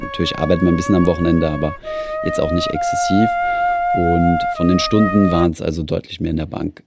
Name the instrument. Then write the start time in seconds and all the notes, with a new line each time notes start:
flute
0.00 C#5
1.82 D#5
2.73 F5
4.55 D#5